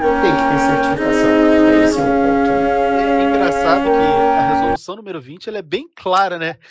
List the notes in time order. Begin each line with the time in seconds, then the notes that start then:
0.00 A#3 C#4 A#4 G5
0.94 C4 D#4 G#4 D#5
1.91 C#4 F5
3.83 A#3 A#4 G5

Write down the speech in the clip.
tem que ter certificação. É esse é o ponto, né? É engraçado que a resolução número 20 ela é bem clara, né?